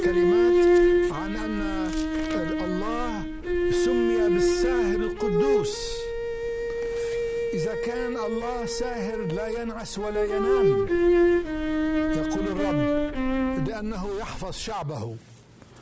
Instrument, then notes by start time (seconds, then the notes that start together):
viola
0.00 F4
1.12 D#4
3.44 F4
5.16 G#4
5.71 A#4
9.99 G#4
10.29 G4
10.88 F4
11.44 D#4
12.56 D4
13.13 C4